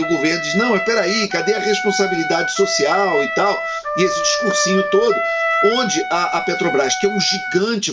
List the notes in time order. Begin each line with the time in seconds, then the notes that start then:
0.01 E5
1.30 F#5
2.55 E5
3.84 D5
5.09 E5
5.71 F#5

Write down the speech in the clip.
o governo e diz: não, mas peraí, cadê a responsabilidade social e tal? E esse discursinho todo. Onde a, a Petrobras, que é um gigante